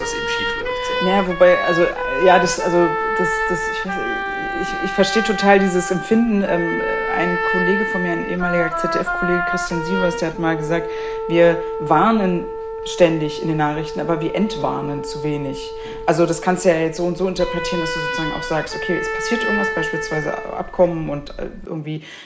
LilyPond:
\new Staff \with { instrumentName = "oboe" } { \time 4/4 \tempo 4 = 93 ais'4 b'4 cis''4 b'4 | a'2 g'2~ | g'2 a'2~ | a'4 f'8 e'8 f'4 ais'4 |
a'1~ | a'1~ | a'2. b'4~ | b'4 a'2. | }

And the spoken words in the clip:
was eben schief läuft. So. Ja, wobei, also ja, das, also das, das, ich, weiß, ich, ich verstehe total dieses Empfinden. Ähm, ein Kollege von mir, ein ehemaliger ZDF-Kollege Christian Sievers, der hat mal gesagt, wir warnen ständig in den Nachrichten, aber wir entwarnen zu wenig. Also das kannst du ja jetzt so und so interpretieren, dass du sozusagen auch sagst, okay, es passiert irgendwas, beispielsweise Abkommen und äh, irgendwie,